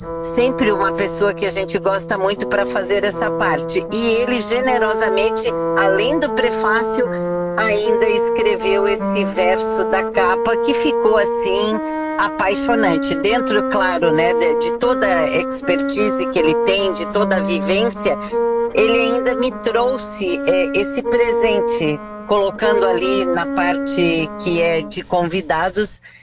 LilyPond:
\new Staff \with { instrumentName = "bassoon" } { \time 4/4 \tempo 4 = 77 e2. b,4 | e4 gis4 a4 e4 | a4 f4 ais4 a8 g8 | a4 ais2 dis'4 |
cis'4 c'4 ais4 c'4 | cis'8 c'8 ais8 gis8 g4 gis8 ais8 | c'4 gis4 cis'4 ais4 | gis4 ais8 c'8 cis'4 gis4 | }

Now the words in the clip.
sempre uma pessoa que a gente gosta muito para fazer essa parte. E ele generosamente, além do prefácio, ainda escreveu esse verso da capa que ficou assim apaixonante. Dentro, claro, né, de, de toda a expertise que ele tem, de toda a vivência, ele ainda me trouxe é, esse presente colocando ali na parte que é de convidados